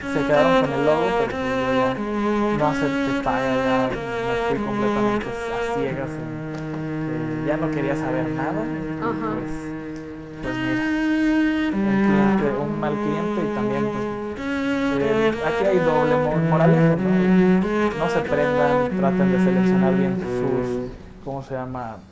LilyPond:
\new Staff \with { instrumentName = "cello" } { \time 4/4 \tempo 4 = 92 cis'8 c'8 ais4 c'4 gis4 | cis'4 c'4 ais4 gis4 | ais4 dis2.~ | dis1 |
dis'2 g4 gis4~ | gis2 cis'4 a8 ais8 | b4 e4 fis4 gis8 ais8 | b4 fis2 b,4 | }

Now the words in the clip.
Se quedaron con el logo, pero pues yo ya no acepté paga, ya me fui completamente a ciegas en... eh, ya no quería saber nada. Y pues, pues mira, un cliente, Ah. un mal cliente y también pues... el- aquí hay doble mo- moraleja, ¿no? No se prendan, traten de seleccionar bien sus, ¿cómo se llama?